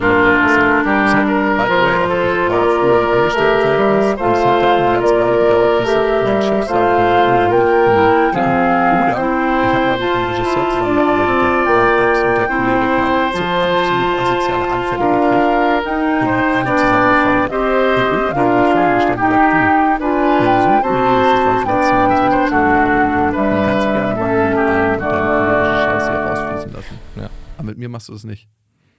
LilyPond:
<<
  \new Staff \with { instrumentName = "flute" } { \time 4/4 \tempo 4 = 72 ais'2 c''4 d''4 | e''4 f''4 d''4 e''4 | f''4 g''4 f''4 g''4 | a''2 g''2 |
a''2 f''4 g''4~ | g''4 dis''4 f''4 g''4 | gis''8 g''8 a''4 g''4 fis''4 | e''2 d''2 | }
  \new Staff \with { instrumentName = "oboe" } { \time 4/4 f'4 g'8 ais'4 a'8 ais'4~ | ais'4 c''4 ais'2 | c''4 ais'4 gis'4 c''4~ | c''4 d''2 c''4~ |
c''2 ais'4. c''8 | d''4 c''4 ais'8 gis'8 g'4 | b'4 c''4 d''8 e''16 c''16 fis'4 | b'4 a'8 g'8 fis'2 | }
  \new Staff \with { instrumentName = "clarinet" } { \time 4/4 d'2 f'2 | g'4 f'2 g'4 | f'4. e'8 c'4 e'4 | f'2. e'4 |
f'2. dis'4 | d'4 g'4 f'4 dis'4 | f'4 fis'4 d'2~ | d'4 cis'4 a2 | }
  \new Staff \with { instrumentName = "bassoon" } { \time 4/4 ais8 a8 g4 f4 ais4 | a8 g8 a4 ais4 a8 g8 | a4 ais4 f4 c'4 | f'8 e'8 d'8 c'8 ais4 c'4 |
f4 f'4 d'4 dis'4 | b4 c'4 d'4 dis'4 | d'4 c'4 b4 a4 | g4 a4 d2 | }
>>